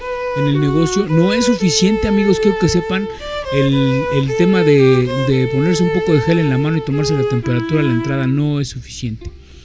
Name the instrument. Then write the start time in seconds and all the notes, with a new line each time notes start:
violin
0.00 B4
0.53 F#4
1.08 B4
1.59 A4
3.19 D5
3.44 C5
3.71 B4
4.27 A4
4.78 G4
5.05 C5
5.31 A4
6.91 G#4
7.43 E4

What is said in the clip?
en el negocio. No es suficiente, amigos, quiero que sepan el, el tema de, de, ponerse un poco de gel en la mano y tomarse la temperatura a la entrada no es suficiente.